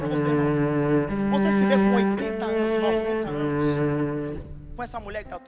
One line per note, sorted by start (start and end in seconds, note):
0.00 1.08 D3
1.08 2.17 G3
2.20 3.26 A3
3.26 4.35 D3